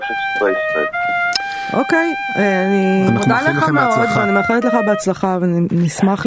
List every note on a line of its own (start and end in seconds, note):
0.00 0.45 G5
0.46 0.91 D#5
0.92 1.34 F5
1.34 3.71 G5
3.72 4.60 F5
4.60 5.05 D#5